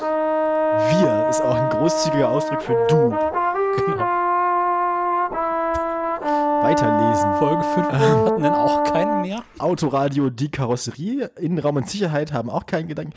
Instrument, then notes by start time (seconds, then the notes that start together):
trombone
0.00 D#4
2.67 A#3
3.10 D#4
3.33 F4
3.54 G4
3.98 F4
5.33 E4
6.21 D4
7.96 A3
8.40 D4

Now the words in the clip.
Wir ist auch ein großzügiger Ausdruck für du. Genau. Weiterlesen. Folge 5 Ähm. hatten dann auch keinen mehr. Autoradio, die Karosserie, Innenraum und Sicherheit haben auch keinen Gedanken.